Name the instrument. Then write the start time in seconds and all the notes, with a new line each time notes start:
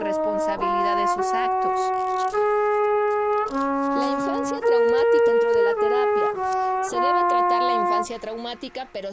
trombone
0.00 D#4
0.59 F4
1.17 F#4
2.32 G#4
3.49 C#4
4.62 A#4
5.76 G#4
6.34 F#4
6.93 F4